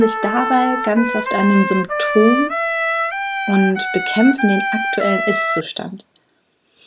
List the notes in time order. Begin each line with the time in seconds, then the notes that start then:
0.00 A4
0.95 B4
1.25 C5
1.88 D5
2.49 E5
3.11 G5
3.74 F#5
4.38 G5
4.99 E5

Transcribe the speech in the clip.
sich dabei ganz oft an dem Symptom und bekämpfen den aktuellen Ist-Zustand.